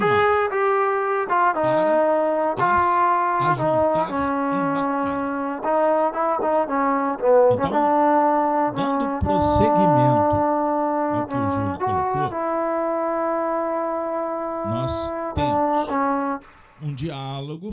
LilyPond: \new Staff \with { instrumentName = "trombone" } { \time 4/4 \tempo 4 = 117 gis'4 g'4. f'8 dis'4~ | dis'4 f'2 dis'4 | cis'2. dis'4 | e'8 dis'8 cis'4 b8. cis'16 d'4~ |
d'4 cis'4 d'2~ | d'2 cis'4 fis'4 | e'1~ | e'2 d'4 cis'4 | }